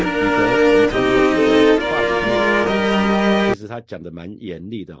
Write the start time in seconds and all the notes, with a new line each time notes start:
0.00 A#3 D4 A#4
0.90 C4 D#4 G4 D#5
1.35 A4
1.77 A#3 F4 A#4 D5
2.23 G#3
2.66 G3 G4 D#5